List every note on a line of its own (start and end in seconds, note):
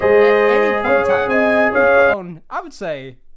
0.00 0.87 G#3
0.00 2.14 G#4
0.00 0.84 C5
0.00 0.83 D#5
0.83 1.28 C#4
0.83 1.29 C#5
0.83 1.04 F5
1.08 1.29 F#5
1.28 1.71 C4
1.28 1.71 D#5
1.28 1.72 G#5
1.71 2.14 C#4
1.71 2.14 C#5
1.71 2.14 F5